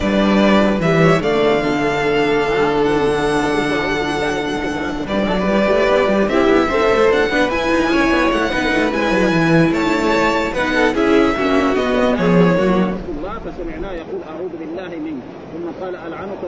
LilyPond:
<<
  \new Staff \with { instrumentName = "violin" } { \time 4/4 \tempo 4 = 148 d''2 e''4 f''4~ | f''2. fis''4~ | fis''1~ | fis''8 d''2. e''8~ |
e''4. fis''4 gis''4.~ | gis''8 fis''4. gis''2 | a''2 fis''4 e''4~ | e''4 dis''4 cis''2 | }
  \new Staff \with { instrumentName = "violin" } { \time 4/4 b'2~ b'8 cis''8 d''4 | a'1~ | a'1~ | a'8 b'8 a'16 b'2~ b'16 g'8~ |
g'8 c''4. b'4. cis''8~ | cis''4 b'2. | cis''2 b'8 a'8 gis'4 | fis'2 gis'4 fis'4 | }
  \new Staff \with { instrumentName = "viola" } { \time 4/4 d'2 g4 a4 | d'1~ | d'1~ | d'4. g'2 e'8~ |
e'8 a'4. d'8 e'4.~ | e'4 dis'4 e'2~ | e'2 dis'4 e'4 | cis'4 b2 ais4 | }
  \new Staff \with { instrumentName = "cello" } { \time 4/4 g2 e4 d4~ | d1~ | d1~ | d8 g8 fis8 g8 a8 b8 g8 c'8 |
b8 c'8 a8 d'8 b8 e'8 dis'8 cis'8 | b8 a8 b8 a8 gis8 fis8 e4 | a2 b4 cis'4 | ais4 b4 f4 fis4 | }
>>